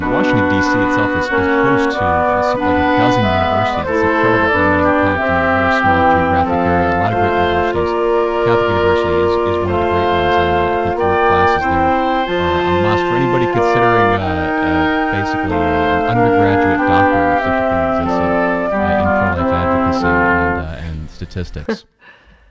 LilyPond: <<
  \new Staff \with { instrumentName = "flute" } { \time 4/4 \tempo 4 = 93 b'2 cis''4 d''4 | fis''4 e''8. d''16 c''4 d''4 | e''4 g''4 f''2 | d''2. f''4~ |
f''4 g''2 a''4~ | a''4 f''4 g''2 | f''2 g''8 f''8 e''4 | d''2 c''4 a'4 | }
  \new Staff \with { instrumentName = "oboe" } { \time 4/4 fis'1 | b'2 a'4. g'8~ | g'2 a'4 c''4 | ais'2. c''4~ |
c''4 d''4 c''2~ | c''4 d''4 ais'2 | c''4 ais'8 gis'8 g'2 | a'4 g'8 f'8 e'4 f'4 | }
  \new Staff \with { instrumentName = "clarinet" } { \time 4/4 d'2 cis'4 b4 | d'4 b4 e'4 d'4 | c'2. f'4~ | f'1~ |
f'2 e'4 f'4~ | f'2 dis'2~ | dis'4 d'2 c'4~ | c'4 b4 c'2 | }
  \new Staff \with { instrumentName = "bassoon" } { \time 4/4 b,4 b4 ais4 b4~ | b4 gis4 a4 b4 | c'4 e4 f4 a4 | ais2. a4~ |
a4 ais4 c'4 f4~ | f4 ais4 dis'2 | a4 ais4 b4 c'4 | f4 g4 c4 f4 | }
>>